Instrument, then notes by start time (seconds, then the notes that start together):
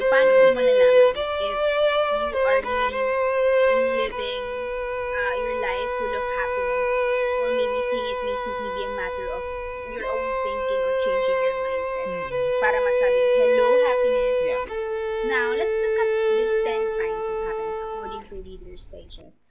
violin
0.00 C5
0.55 B4
1.14 D5
2.33 C5
2.64 B4
2.91 C5
4.11 B4
10.01 C5
12.30 B4
14.68 A4